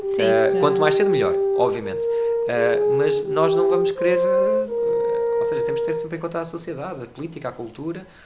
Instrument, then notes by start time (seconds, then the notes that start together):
horn
0.00 G4
1.82 A#4
2.53 G#4
3.24 G4
3.95 C5
4.68 A#4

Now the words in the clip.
Sim, já- Quanto mais cedo, melhor, obviamente. Ah, mas nós não vamos querer. ah, ou seja, temos que ter sempre em conta a sociedade, a política, a cultura